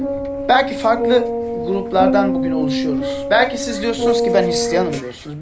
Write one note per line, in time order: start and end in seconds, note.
0.00 0.98 C#4
0.98 1.98 A#3
1.98 2.98 C4
2.98 3.98 C#4
3.98 4.98 A#3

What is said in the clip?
belki farklı gruplardan bugün oluşuyoruz. Belki siz diyorsunuz ki ben Hristiyanım diyorsunuz.